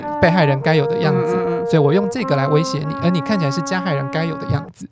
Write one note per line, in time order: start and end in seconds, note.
0.00 0.59 D4
0.59 2.15 A#3
2.20 2.80 C4
2.80 4.68 C#4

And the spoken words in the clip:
被害人该有的样子，嗯嗯嗯，所以我用这个来威胁你，而你看起来是加害人该有的样子。